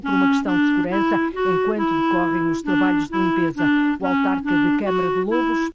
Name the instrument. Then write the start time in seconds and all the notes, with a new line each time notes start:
clarinet
0.03 C#4
0.44 D4
0.88 E4
1.32 F#4
1.75 E4
2.63 D4
3.09 E4
3.54 D4
4.00 C#4
4.42 D4
4.82 F#4
5.27 E4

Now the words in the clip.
por uma questão de segurança enquanto decorrem os trabalhos de limpeza. O autarca de Câmara de Lobos,